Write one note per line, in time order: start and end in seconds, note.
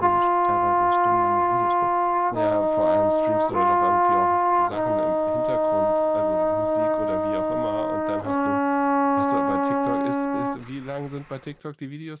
0.00 2.34 F4
2.34 3.52 D#4
3.53 4.71 F4
4.72 8.24 D#4
8.24 10.59 C#4